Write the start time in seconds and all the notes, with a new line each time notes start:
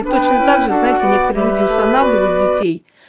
0.00 B3 D4 B4
0.09 G5
0.34 C#4 E4
0.66 D4 F#4 A4 F#5
0.98 B3 D5
1.32 G3 G4 B4 E5
1.67 A3
1.95 B3 F#4 D5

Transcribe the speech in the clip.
И точно так же, знаете, некоторые люди устанавливают детей,